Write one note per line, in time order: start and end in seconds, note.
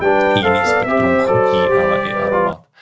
0.00 0.41 G3
0.00 0.43 D4
0.00 0.43 B4
0.00 0.42 G5
0.41 0.62 A3
0.41 0.85 A4
0.41 0.64 C5
0.41 0.83 F5
0.64 0.85 B3
0.64 0.86 D5
0.83 1.27 C4
0.83 1.26 G4
0.83 1.25 E5
0.83 1.04 E5
1.04 2.09 C5
1.26 1.66 F#3
1.26 1.68 A4
1.26 2.52 D5
1.66 2.50 G3
1.66 2.32 G4
2.12 2.53 B4
2.32 2.53 F4